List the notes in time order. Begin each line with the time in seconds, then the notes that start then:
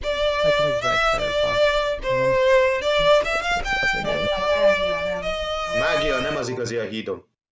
0.03 D5
0.81 E5
1.18 D5
2.02 C5
2.81 D5
3.25 E5
3.42 F5
3.64 G5
4.04 D5
5.22 D#5